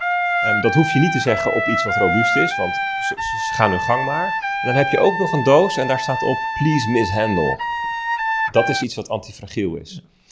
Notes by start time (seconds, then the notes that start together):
0.00 F5
0.63 G5
1.26 E5
1.87 F5
2.50 G5
3.17 A5
4.42 G5
5.04 A5
7.58 A#5
8.18 A5
8.54 G5